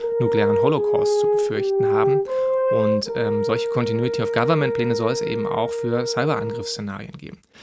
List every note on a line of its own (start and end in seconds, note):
0.00 0.74 A#4
0.74 1.50 G#4
1.53 2.26 G4
2.26 3.02 C5
3.05 6.84 A#4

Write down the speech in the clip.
nuklearen Holocaust zu befürchten haben? Und ähm, solche Continuity of Government Pläne soll es eben auch für Cyberangriffsszenarien geben.